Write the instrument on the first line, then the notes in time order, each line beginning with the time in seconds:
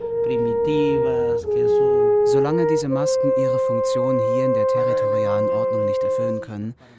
horn
0.00 A#4
1.44 G#4
2.48 A#4
2.89 C5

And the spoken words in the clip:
primitivas, que eso... Solange diese Masken ihre Funktion hier in der territorialen Ordnung nicht erfüllen können,